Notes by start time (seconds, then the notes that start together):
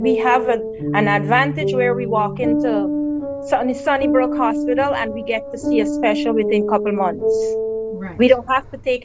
0.00 A3
0.79 D3
1.59 G3
2.41 D4
3.19 C#4
4.00 D4
4.80 C#4
5.63 D4
6.38 G#3
7.20 A3